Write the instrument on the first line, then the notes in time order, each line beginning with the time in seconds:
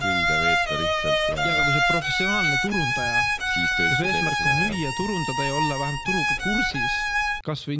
violin
0.00 F5
0.66 D#5
1.36 F5
2.01 F#5
2.71 G#5
3.40 F#5
4.03 G#5
4.72 A#5
6.05 G#5
6.39 F#5
6.74 G#5